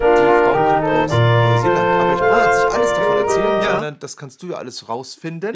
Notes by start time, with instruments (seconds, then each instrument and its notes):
0.00 tuba A#3, trombone D4, flute F4, clarinet A#4
0.53 tuba D#3, trombone D#4, flute G4
0.81 flute A4, clarinet C5
1.08 tuba A#2, trombone F4, flute A#4, clarinet D5
1.62 tuba F3, flute A4, clarinet C5
2.15 tuba A3, flute C5, clarinet F5
2.71 tuba A#3, flute A#4, clarinet D5
2.99 tuba G#3
3.26 tuba G3, trombone G4, clarinet D#5